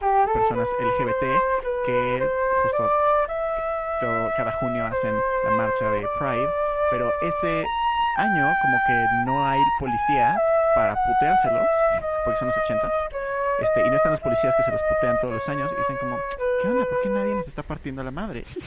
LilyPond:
\new Staff \with { instrumentName = "flute" } { \time 4/4 \tempo 4 = 110 g'8 a'8 b'4 c''4 b'4 | c''4 d''4 e''2~ | e''4 c''2 d''4~ | d''2 ais''4 g''4~ |
g''4 ais''4 gis''4 e''4 | fis''4 e''4 dis''2 | cis''4 dis''4 e''4 dis''4 | cis''2 b'2 | }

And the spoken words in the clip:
personas LGBT que justo eh, todo- cada junio hacen la marcha de Pride, pero ese año como que no hay policías para puteárselos, porque son los ochentas. Este, y no están los policías que se los putean todos los años y dicen como, ¿qué onda? ¿Por qué nadie nos está partiendo la madre?